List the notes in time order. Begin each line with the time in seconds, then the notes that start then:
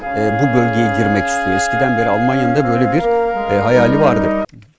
0.00 C#3 C#4 G#4 F5
2.25 C#4
2.61 C4
2.97 A#3 A#4
3.33 G#3
3.70 G3 D#4 D#5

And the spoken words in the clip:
e, bu bölgeye girmek istiyor. Eskiden beri Almanya'nın da böyle bir e, hayali vardı.